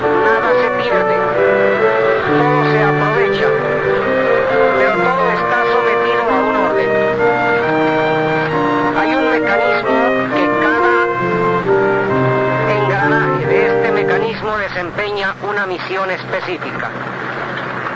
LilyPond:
<<
  \new Staff \with { instrumentName = "trumpet" } { \time 4/4 \tempo 4 = 134 d''2. e''4~ | e''4 d''2.~ | d''4 dis''4 f''4. dis''8 | d''2 c''4 dis''4 |
f''4 g''2 ais''4 | g''4 f''4 dis''4 d''4 | c''2 ais'4 c''4~ | c''4 a'4 g'2 | }
  \new Staff \with { instrumentName = "horn" } { \time 4/4 a'4 b'8 cis''8 d''2 | cis''4 a'2 b'8 c''8 | d''8 b'8 c''2 ais'8 a'8 | ais'2~ ais'8 a'8 ais'4~ |
ais'1~ | ais'8 dis''8 d''4 c''4 ais'4~ | ais'4 a'4 g'2 | a'8 g'8 fis'4 d'2 | }
  \new Staff \with { instrumentName = "trombone" } { \time 4/4 fis'2 a'4 b'4 | a'8 g'8 fis'2 g'4~ | g'2 c'4 f'4~ | f'2 dis'2 |
d'4 dis'2 f'4 | dis'8 ais'4 gis'8 g'4 f'4~ | f'2 d'4 dis'4~ | dis'4 d'8 c'8 ais2 | }
  \new Staff \with { instrumentName = "tuba" } { \time 4/4 d'8 cis'8 b4 fis4 g4 | a4 d2 g8 a8 | b8 g8 c'8 ais8 a8 g8 f4 | ais2 c'4 g4 |
ais4 dis2 d'4 | dis'4 ais4 c'4 d'8 dis'8 | f'4 f4 g4 c4~ | c4 d4 g2 | }
>>